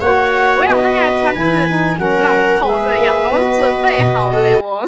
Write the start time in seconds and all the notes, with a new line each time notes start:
0.00 A#3 F#4 C#5 F#5
0.64 B3 B4 D#5
1.34 E3 E4 G#5
1.67 D#4
1.96 F#3 C#4 A#4 F#5
2.62 G#3 G#4 B4 E5
2.97 A#3
3.31 B3 F#4 D#5
3.98 B2
4.32 A4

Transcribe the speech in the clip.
我跟你讲，我那天还穿就是那种透视的洋装，我准备好了嘞，我。